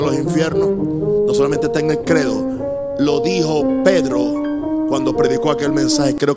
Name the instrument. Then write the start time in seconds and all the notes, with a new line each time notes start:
tuba
0.00 D#3
0.25 F3
0.52 G3
0.77 D#3
1.00 G#3
1.53 A#3
2.06 C4
2.58 C#4
3.06 A#3
3.59 C4
4.09 D4
4.61 D#4
5.14 A#3
5.65 D#4
5.90 D4